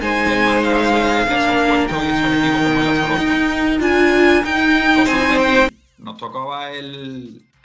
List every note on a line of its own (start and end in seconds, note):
0.00 1.26 G#3
0.00 1.27 D#4
0.00 1.27 C5
0.00 0.63 G#5
0.63 1.87 F5
1.26 1.89 A#3
1.26 1.89 D4
1.26 5.04 A#4
1.87 3.16 D#3
1.87 3.79 D#4
1.87 3.76 G5
3.17 3.80 D#4
3.79 4.43 D4
3.79 4.42 F4
3.79 4.44 G#5
4.43 5.69 D#4
4.43 5.06 D#4
4.43 5.07 G5
5.04 5.69 C4
5.04 5.67 C5
5.04 5.37 G#5
5.37 5.69 G5